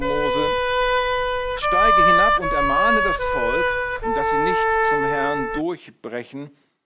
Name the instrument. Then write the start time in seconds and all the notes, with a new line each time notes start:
oboe
0.00 B4
1.61 D5
2.40 C#5
3.18 B4
4.02 A4